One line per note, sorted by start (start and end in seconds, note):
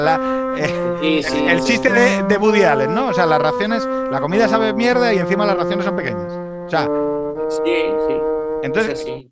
0.02 0.60 C4
0.60 1.21 F3
1.24 1.86 C3
1.86 2.42 G3
2.42 3.03 A3
3.05 3.66 B3
3.67 4.27 C4
4.27 4.89 C3
4.90 6.73 F3
6.73 7.34 D3
7.34 9.17 D#3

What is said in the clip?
la, eh, el, chiste de, de, Woody Allen, ¿no? O sea, las raciones, la comida sabe mierda y encima las raciones son pequeñas. O sea. Sí, sí. Entonces,